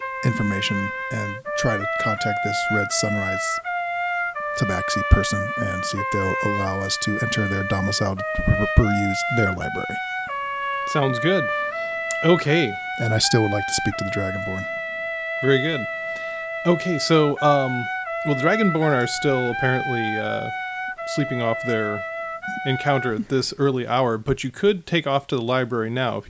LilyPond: \new Staff \with { instrumentName = "trumpet" } { \time 4/4 \tempo 4 = 83 c''2 d''8 e''8 f''4 | e''4 f''4 d''2~ | d''16 c''4 d''2 dis''8.~ | dis''16 f''4 fis''4 cis''4 d''8.~ |
d''16 e''4 fis''4 g''4 e''8.~ | e''1 | fis''4 e''4 fis''4 g''4 | fis''4 e''2 fis''4 | }